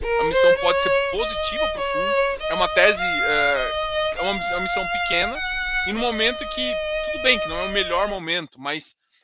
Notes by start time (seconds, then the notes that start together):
0.02 A#4
0.31 C5
0.56 C#5
1.18 D#5
1.77 C#5
2.40 D#5
2.96 F5
3.55 D#5
4.16 F5
5.34 F#5
5.96 D#5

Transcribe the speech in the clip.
a missão pode ser positiva para o fundo, é uma tese, uh, é uma, uma missão pequena, e no momento que, tudo bem que não é o melhor momento, mas